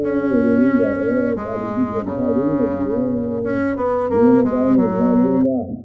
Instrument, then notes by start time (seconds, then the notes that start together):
bassoon
0.03 C#4
1.36 G#3
2.05 C#3
3.43 C#4
3.76 B3
4.09 A#3
4.43 G#3
4.76 F#3